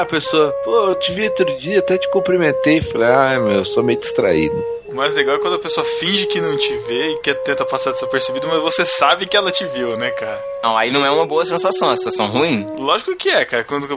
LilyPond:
\new Staff \with { instrumentName = "horn" } { \time 4/4 \tempo 4 = 149 ais'8 c''8 cis''2 c''4 | cis''2 c''4 ais'4 | c''4 gis'4 ais'2 | gis'2 ais'4 gis'4~ |
gis'4 ais'4 c''2~ | c''2. cis''4~ | cis''2. gis'4 | fis'2~ fis'8 e'8 dis'4 | }